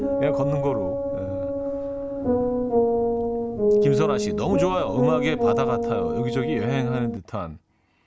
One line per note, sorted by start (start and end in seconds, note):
0.00 2.24 C#4
2.25 2.69 B3
2.69 3.57 A#3
3.57 4.46 G#3
4.51 4.95 C#4
4.95 5.38 B3
5.38 7.17 A#3